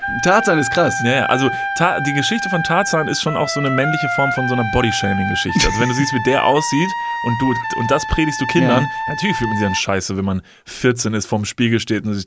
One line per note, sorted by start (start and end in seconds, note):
0.00 3.25 G5
3.25 3.80 E5
3.81 4.36 F5
4.36 5.45 G5
5.47 6.54 A5
6.54 7.63 A#5
7.63 9.81 A5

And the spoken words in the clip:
Tarzan ist krass. Ja, ja, also Ta die Geschichte von Tarzan ist schon auch so eine männliche Form von so einer Bodyshaming-Geschichte. Also wenn du siehst, wie der aussieht und du und das predigst du Kindern, Ja. natürlich fühlt man sich dann scheiße, wenn man 14 ist, vorm Spiegel steht und sich